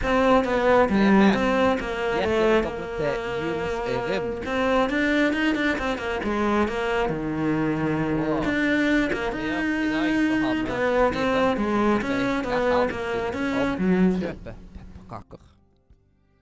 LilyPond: \new Staff \with { instrumentName = "cello" } { \time 4/4 \tempo 4 = 135 c'4 b4 g4 c'4 | ais4 a4 ais2~ | ais2 c'4 d'4 | dis'8 d'8 c'8 ais8 gis4 ais4 |
dis2. d'4~ | d'8 ais8 dis'2. | b4 c'4 gis4 cis'4 | b4 ais4 cis'4 fis4 | }